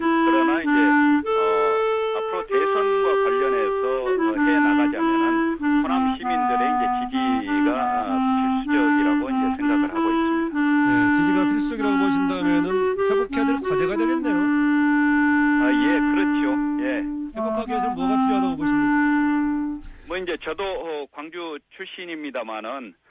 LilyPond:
\new Staff \with { instrumentName = "clarinet" } { \time 4/4 \tempo 4 = 97 e'4 d'4 a'2 | g'2~ g'8 fis'16 e'16 d'4 | e'4 d'8 c'8 b4. c'8 | d'8 b8 c'4 d'4 c'8 d'8 |
e'4 d'2 cis'4 | d'8 fis'8 g'8 cis'8 fis'8 e'8 d'4~ | d'1 | a8 b8 c'4 d'2 | }